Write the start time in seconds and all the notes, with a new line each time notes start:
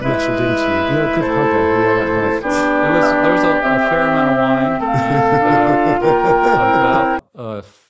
0.00 G#3 E4 B4 E5
1.20 A3 A4 C5
2.41 B3 D4 G4 D5
3.60 C4 E5
4.79 A3 A4 F5
5.39 D4 F4
6.00 A#3 A#4 G5
6.58 C4 E4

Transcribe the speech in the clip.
nestled into you. You're a good hugger when you're that height. it was there was a, a fair amount of wine and uh, about a